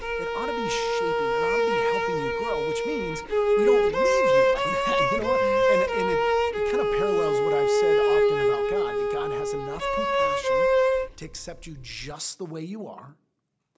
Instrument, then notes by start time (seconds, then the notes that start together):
violin
0.00 A#4
3.30 G#4
3.93 C5
4.55 C#5
5.22 C5
5.87 A#4
6.52 G#4
9.79 C#5
10.42 C5